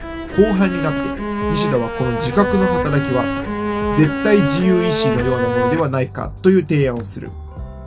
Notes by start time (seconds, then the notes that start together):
0.01 E4
0.31 D#4
0.58 C#4
1.17 G#3
1.75 A#3
2.30 B3
2.86 C#4
3.45 G#3
4.06 C#4
4.61 A3
5.20 B3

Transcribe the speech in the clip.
後半になって西田はこの自覚の働きは絶対自由意志のようなものではないかという提案をする。